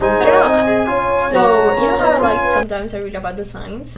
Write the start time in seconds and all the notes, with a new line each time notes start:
0.00 G#3 D#4 C5 G#5
0.22 A#3 C#5
0.43 C4 D#5
0.66 G#4
0.86 C#4 F4 C#5
1.32 F#3 F#4 A#5
1.53 G#3
1.76 A#3 C#4
1.98 B3 D#4
2.18 C#4 F4 G#5
2.42 B4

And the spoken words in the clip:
I don't know. So you know how like sometimes I read about the signs.